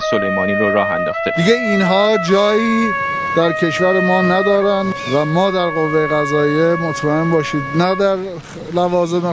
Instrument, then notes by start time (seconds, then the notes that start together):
trumpet
0.00 D#5
1.12 E5
2.28 C#5
3.41 D#5
4.60 C#5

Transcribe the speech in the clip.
سلیمانی رو راه انداخته. دیگه اینها جایی در کشور ما ندارن و ما در قوه قضاییه مطمئن باشید نه در لوازم